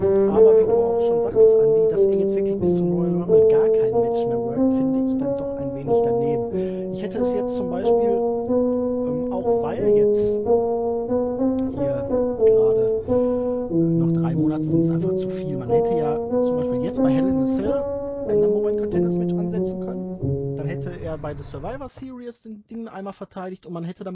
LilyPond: \new Staff \with { instrumentName = "tuba" } { \time 4/4 \tempo 4 = 92 g8 a8 ais4 a4 g4 | f4 a4 ais4 c'4 | cis'4 ais4 fis4 b4 | ais4 b4. ais8 gis4 |
ais4 b8 c'8 cis'8 b8 a4 | b4 e4 dis8 e8 fis4 | ais4 b4 c'4 cis'4 | gis4 f4 fis4 cis4 | }